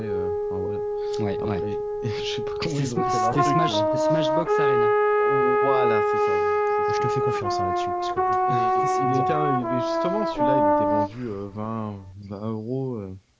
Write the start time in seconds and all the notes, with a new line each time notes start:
0.00 G#4
2.95 F#4
3.36 F4
3.71 D#4
4.46 G#4
7.42 F4
8.16 F#4
9.62 E4
10.35 D4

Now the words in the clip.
euh, enfin, voilà. Ouais, ouais. Après, je sais pas comment ils ont C'était fait leur c'était truc. Smash, mais- Smashbox Arena. Voilà, c'est ça. ouais, Moi, je te fais confiance hein, là-dessus parce que Et- il était un- justement celui-là il était vendu euh, 20 20 euros euh,